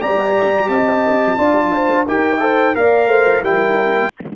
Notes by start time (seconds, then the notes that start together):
0.00 G3 G4 D5 A#5
0.68 C4 D#5 A5
1.37 D4 F4 D5
1.73 C5
2.06 D#4 G4 A#4 G5
2.39 A4 C5
2.74 A#3 A#4 D5 F5
3.07 A3 C5
3.42 G3 E4 A#4 G5